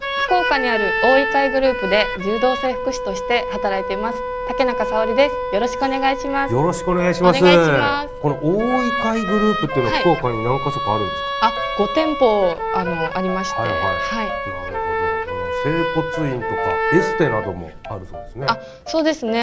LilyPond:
\new Staff \with { instrumentName = "oboe" } { \time 4/4 \tempo 4 = 110 cis''8 b'8 a'2 b'4 | cis''4 b'2.~ | b'1~ | b'2.~ b'8. cis''16~ |
cis''8. dis''4 c''4 cis''4~ cis''16~ | cis''2. a'8 b'8 | cis''2. a'4 | b'2 a'2 | }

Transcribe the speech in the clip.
福岡にある大井会グループで柔道整復師として働いています。竹中沙織です。よろしくお願いします。よろしくお願いします。お願いしますこの大井会グループっていうのははい福岡に何箇所かあるんですか？あ、5店舗あのありまして、はいはいはい。なるほど。この整骨院とかエステなどもあるそうですね。あ、そうですね。